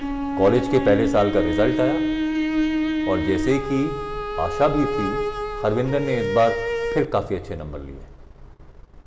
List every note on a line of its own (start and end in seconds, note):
0.00 1.17 C#4
1.17 3.49 D#4
3.49 5.84 G#4
5.88 7.05 A#4